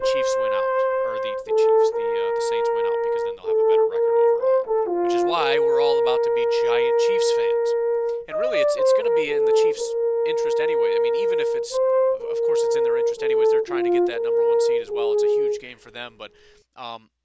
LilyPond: \new Staff \with { instrumentName = "horn" } { \time 4/4 \tempo 4 = 123 c''2. a'4 | ais'2. a'4 | ais'4 c''8 a'8 f'4 ais'4~ | ais'1~ |
ais'4 dis''8 d''8 c''8 ais'8 a'4 | ais'1 | c''4 ais'2 a'4 | f'4 ais'4. gis'4. | }